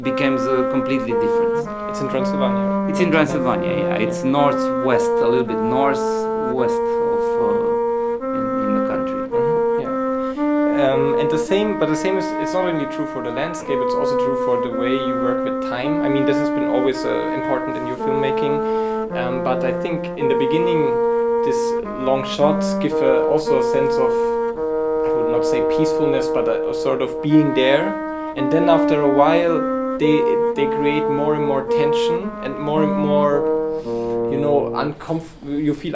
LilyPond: \new Staff \with { instrumentName = "bassoon" } { \time 4/4 \tempo 4 = 55 c'4 ais8 gis8 g4 f4 | c'8 ais8 a4 ais4. c'8~ | c'8 ais8 c'8 d'8 ais8 dis'4.~ | dis'8 b4 c'4 d'4 dis'8~ |
dis'8 a4 f4 ais4. | gis8 g8 dis8 ais4 dis4.~ | dis4 dis'4 d'4 c'8 ais8 | a4 ais8 gis8 g8 dis8 ais,4 | }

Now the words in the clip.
becomes uh, completely different. Mm. It's in Transylvania. It's right? in Transylvania, yeah. yeah. It's yeah. northwest, a little bit northwest of uh, in, in the country. Mm-hmm. Yeah. Um, and the same, but the same is it's not only true for the landscape; it's also true for the way you work with time. I mean, this has been always uh, important in your filmmaking. Um, but I think in the beginning, this long shots give also a sense of, I would not say peacefulness, but a, a, sort of being there. And then after a while, they they create more and more tension and more and more, you know, uncomf- you feel